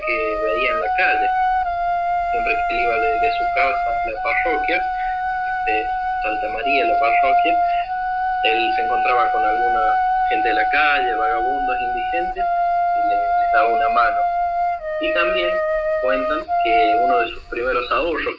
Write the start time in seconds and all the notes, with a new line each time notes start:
0.00 D#5
0.81 F#5
1.63 F5
4.13 F#5
6.60 F5
7.82 F#5
12.35 F5
14.79 D#5
16.46 F5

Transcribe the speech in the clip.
que veía en la calle. Siempre que él iba de, su casa a la parroquia, este, Santa María, la parroquia, él se encontraba con alguna gente de la calle, vagabundos, indigentes, y les daba una mano. Y también cuentan que uno de sus primeros ahorros,